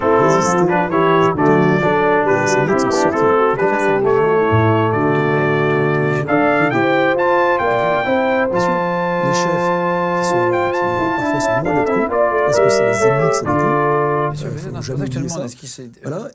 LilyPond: <<
  \new Staff \with { instrumentName = "trumpet" } { \time 4/4 \tempo 4 = 134 a'4. b'8 cis''4 d''4~ | d''4 b'4 g'4 a'4 | b'4 cis''2 d''4~ | d''2 f''4 g''4 |
a''4 g''2 a''4~ | a''2.~ a''8 g''8 | a''2 f''8 e''8 d''4 | e''2 d''2 | }
  \new Staff \with { instrumentName = "horn" } { \time 4/4 e'4 f'4 g'4 fis'4 | a'4 g'8 fis'8 e'4. fis'8 | g'4. fis'16 e'4~ e'16 fis'4~ | fis'2 d''4 c''4~ |
c''4 d''4 c''2~ | c''1~ | c''4 e''4 a'4 d''4~ | d''4 cis''4 a'2 | }
  \new Staff \with { instrumentName = "trombone" } { \time 4/4 c'4. d'8 e'4 a4 | d'2 e'8 d'8 c'4 | d'4 a2.~ | a2 a'4 g'4 |
f'2 e'4 f'4~ | f'1~ | f'4 e'4 d'8 e'8 f'4 | ais'4 a'8 g'8 f'2 | }
  \new Staff \with { instrumentName = "tuba" } { \time 4/4 a8 g8 f4 e4 d4 | fis4 g4 c'8 b8 a4 | g4 a4 a,4 d4~ | d2 d'4 e'4 |
f'4 ais4 c'4 f4~ | f2. f'4~ | f'8 e'8 d'8 cis'8 d'8 c'8 ais8 a8 | g4 a4 d2 | }
>>